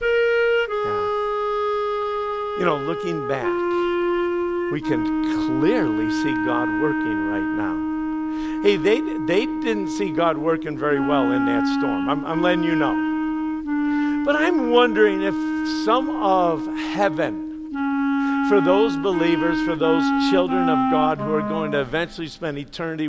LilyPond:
\new Staff \with { instrumentName = "clarinet" } { \time 4/4 \tempo 4 = 88 ais'4 gis'2.~ | gis'4 f'2 dis'4~ | dis'1~ | dis'1 |
cis'2 dis'2 | d'4 dis'2.~ | dis'2 cis'2 | dis'4 cis'4 c'4 gis4 | }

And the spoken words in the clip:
Yeah. You know, looking back, we can clearly see God working right now. Hey, they, they didn't see God working very well in that storm. I'm, I'm letting you know. But I'm wondering if some of heaven, for those believers, for those children of God who are going to eventually spend eternity